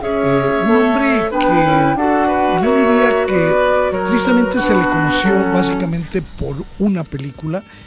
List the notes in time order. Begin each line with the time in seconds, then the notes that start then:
0.00 C#4 G#4 C#5 E5
0.66 A3 A4
1.30 B3 D4 B4 G5
1.64 C#4 E4
1.94 D4 F#4 A4 F#5
2.27 B4
2.62 A#3 C#5 E5
3.26 B3 B4 D5
3.91 F#3 A#4 C#5
4.24 B4
4.54 B3 D4 F#4
5.22 F#3 C#4 A4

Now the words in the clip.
eh, un hombre que yo diría que tristemente se le conoció básicamente por una película